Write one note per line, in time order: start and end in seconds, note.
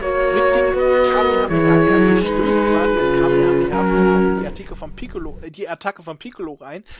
0.00 0.73 A#3
0.00 1.49 F#4
0.00 0.75 C#5
0.00 0.74 C#5
0.73 1.47 B3
0.73 1.11 B4
0.73 1.48 D#5
1.12 1.49 A#4
1.48 1.86 E3
1.48 2.23 E4
1.48 3.69 G#4
1.48 2.22 C#5
1.89 2.21 F#3
2.21 2.95 G#3
2.21 2.97 D#4
2.21 3.71 B4
2.98 3.70 C#3
2.98 3.72 F4
3.69 4.44 F#3
3.69 4.46 C#4
3.69 4.43 F#4
3.69 4.45 A#4